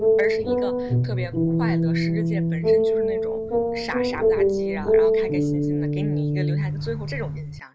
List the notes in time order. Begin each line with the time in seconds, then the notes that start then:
0.00 A3
0.46 B3
0.89 B2
1.33 E3
2.63 A3
3.51 A#3
3.92 B3
4.20 A3
4.36 G3
4.85 A3
5.28 D3